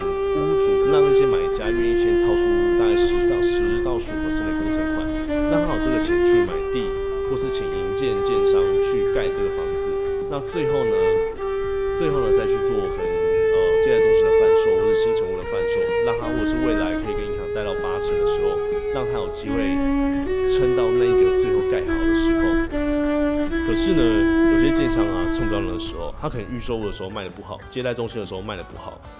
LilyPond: \new Staff \with { instrumentName = "viola" } { \time 4/4 \tempo 4 = 74 g'2 f'2~ | f'4 dis'4. d'8 dis'8 f'8 | g'1~ | g'4 a'4 g'2 |
a'2. ais'4 | dis'4 gis'2. | cis'4 fis'2 e'4 | d'4 e'2. | }